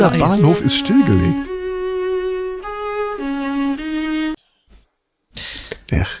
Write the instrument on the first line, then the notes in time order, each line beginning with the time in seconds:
viola
0.00 B3
0.33 G#3
0.61 C#4
1.45 F#4
2.62 G#4
3.18 C#4
3.77 D#4